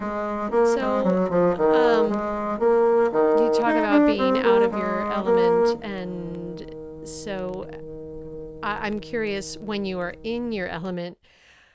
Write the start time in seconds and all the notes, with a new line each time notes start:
0.00 G#3
0.51 A#3
0.80 G#3
1.03 F#3
1.29 F3
1.57 D#3
2.08 G#3
2.59 A#3
3.12 D#3
3.65 D#4
3.89 D4
4.17 C4
4.42 A#3
4.71 G#3
5.25 A#3
5.74 D#3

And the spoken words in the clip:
So, um, you talk about being out of your element, and so I- I'm curious when you are in your element,